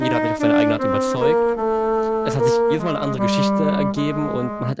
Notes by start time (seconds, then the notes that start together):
0.00 D#4
0.39 D4
0.78 C4
1.19 A#3
1.56 A3
2.38 A#3
2.77 G#3
3.17 G3
3.94 G#3